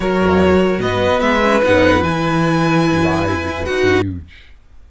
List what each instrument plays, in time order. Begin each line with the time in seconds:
0.00 cello F#3, viola F#4, violin A#4 C#5
0.80 cello B3, violin B4 D#5
1.19 cello G#3, viola B3, violin E5
1.43 viola C#4
1.63 cello B3, viola D#4, violin F#5
2.02 cello E3, viola E4, violin G#5
3.24 cello E4
3.64 cello D#4, viola F#4, violin F#5